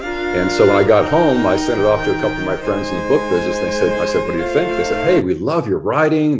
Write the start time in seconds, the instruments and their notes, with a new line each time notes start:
0.00 cello D4, viola F4, violin A#4 F5
0.89 viola D#4, cello D#4, violin G5
1.76 cello D#3
2.60 cello G#3, violin C5 G#5
4.37 cello A3, viola F4, violin F5
4.82 viola D#4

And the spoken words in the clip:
And so when I got home, I sent it off to a couple of my friends in the book business. And they said, I said, what do you think? They said, hey, we love your writing.